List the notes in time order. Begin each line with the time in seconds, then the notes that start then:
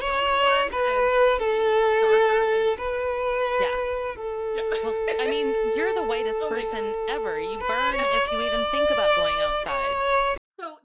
0.00 C#5
0.71 B4
1.39 A4
2.77 B4
4.15 A4
7.60 B4
7.92 C#5
8.27 D5
9.67 C#5